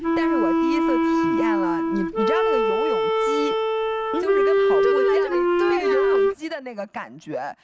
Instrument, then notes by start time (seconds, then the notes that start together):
clarinet
0.00 E4
2.12 A4
4.23 G4
5.28 F4
5.79 G4